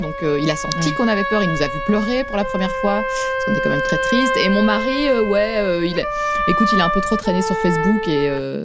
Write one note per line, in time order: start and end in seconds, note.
0.00 2.39 C#5
2.39 5.99 C5
6.02 7.22 D5
7.23 8.41 A4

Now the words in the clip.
Donc, euh, il a senti Ouais. qu'on avait peur. Il nous a vu pleurer pour la première fois, parce qu'on était quand même très triste. Et mon mari, euh, ouais, il, écoute, il a un peu trop traîné sur Facebook et,